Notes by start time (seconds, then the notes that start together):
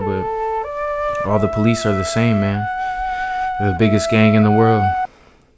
0.00 A4
0.63 D5
1.27 E5
2.52 F#5
3.79 E5
4.42 F#5